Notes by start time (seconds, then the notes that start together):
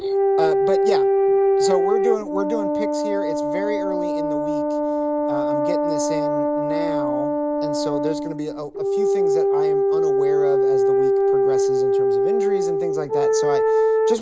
0.00 G4
2.19 D4
8.75 G4
13.09 A4